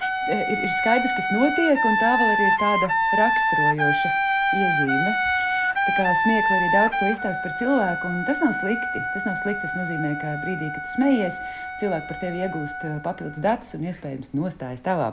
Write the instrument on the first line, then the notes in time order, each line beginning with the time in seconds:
trumpet
0.00 F#5
1.74 A5
2.58 C6
2.88 A5
3.77 G5
4.87 F#5
5.75 G5
6.04 A5
6.91 G5
7.17 F#5